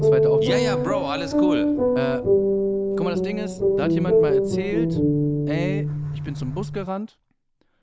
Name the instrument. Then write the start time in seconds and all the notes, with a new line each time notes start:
tuba
0.00 A3
0.46 B3
0.86 C#4
1.31 D4
1.78 B3
2.24 G3
3.14 F#3
3.60 G3
3.82 E3
4.08 A3
4.28 G3
4.51 F#3
4.72 E3
4.94 D3